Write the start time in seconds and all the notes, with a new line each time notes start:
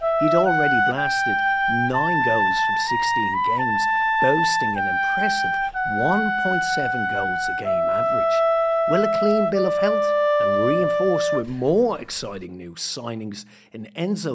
0.00 E5
0.44 F#5
0.95 G5
1.91 A5
2.87 A#5
3.34 B5
3.58 A5
4.74 G5
5.73 F#5
7.63 E5
9.53 D5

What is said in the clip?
He'd already blasted nine goals from 16 games, boasting an impressive 1.7 goals a game average. Will a clean bill of health and reinforced with more exciting new signings in Enzo